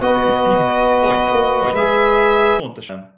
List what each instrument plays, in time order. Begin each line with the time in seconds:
0.00 tuba B3, trombone F#4, saxophone B4, violin D#5
1.31 tuba A#3
1.72 tuba G#3, trombone G#4, violin E5